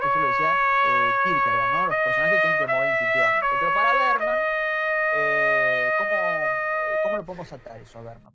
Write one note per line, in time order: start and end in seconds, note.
0.00 1.90 C#5
1.90 2.65 D#5
2.67 3.41 E5
3.41 4.17 C#5
4.19 7.23 D#5